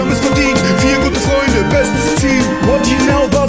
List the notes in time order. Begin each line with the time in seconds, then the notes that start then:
0.00 A3 C4 C5 F5
1.10 A#3 D4 A#4 G5
2.19 C4 D#4 C5 A5